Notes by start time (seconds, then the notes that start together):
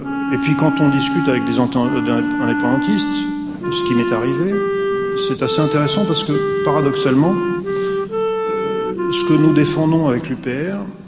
0.00 C#4
1.80 D4
3.59 F4
4.47 G4
5.38 A4
6.30 G4
7.19 F4
7.62 G4
8.08 A4
8.95 F4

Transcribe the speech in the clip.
et puis quand on discute avec des indépendantistes, ce qui m'est arrivé, c'est assez intéressant parce que paradoxalement, euh, ce que nous défendons avec l'UPR,